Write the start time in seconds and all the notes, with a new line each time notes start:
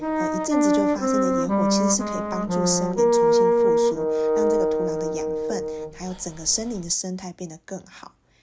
0.00 D#4
0.49 D4
0.99 C4
1.47 G3
1.97 G#3
2.47 F3
2.95 A#3
3.93 D#3